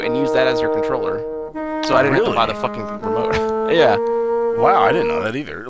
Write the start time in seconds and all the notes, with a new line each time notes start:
0.00 D#3
1.54 D#4
2.24 G#3
3.00 A3
3.74 A#3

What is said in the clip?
and use that as your controller. So I didn't have to buy the fucking remote. yeah. Wow, I didn't know that either.